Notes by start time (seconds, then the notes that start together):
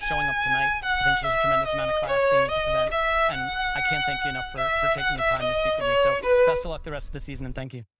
0.00 G#5
0.82 F#5
1.23 E5
1.64 D#5
2.07 C#5
2.48 D#5
2.91 E5
3.32 F#5
4.57 E5
4.97 F#5
5.18 E5
5.39 D#5
5.80 C#5
6.23 B4